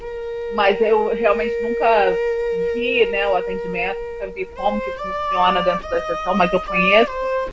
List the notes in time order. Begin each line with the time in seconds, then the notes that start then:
0.00 A#4
4.55 C5
4.97 D5
5.82 D#5
6.66 D5
7.06 C5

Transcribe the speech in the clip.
mas eu realmente nunca vi né, o atendimento, nunca vi como que funciona dentro da sessão, mas eu conheço